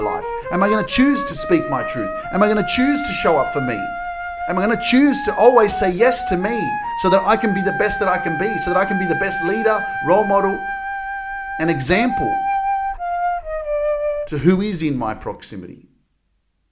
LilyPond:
\new Staff \with { instrumentName = "flute" } { \time 4/4 \tempo 4 = 134 gis'8 ais'8 c''4 cis''4 dis''4~ | dis''4 f''2.~ | f''2.~ f''16 gis''8.~ | gis''8. fis''8 f''8 fis''8 gis''4 ais''8.~ |
ais''16 g''2.~ g''8.~ | g''1~ | g''2~ g''8 f''8 g''4~ | g''4 f''4 dis''8 d''4. | }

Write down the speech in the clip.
life? Am I going to choose to speak my truth? Am I going to choose to show up for me? Am I going to choose to always say yes to me so that I can be the best that I can be, so that I can be the best leader, role model, and example to who is in my proximity,